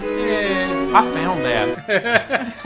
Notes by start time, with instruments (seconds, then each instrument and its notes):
0.00 cello G#3, viola D#4, violin G#4 B4
0.42 cello A#3, viola C#4, violin F#4 C#5
0.88 viola B3, cello B3, violin D#5
1.10 viola C#4
1.33 cello B2, viola D#4, violin B4
1.56 viola E4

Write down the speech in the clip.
Eh, I found that.